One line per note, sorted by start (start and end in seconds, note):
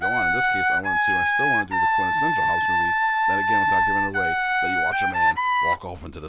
0.00 0.82 F#5
0.83 1.65 G#5
1.70 4.13 A5
4.13 4.92 F#5
4.92 5.13 G5
5.13 5.34 A5
5.35 5.76 B5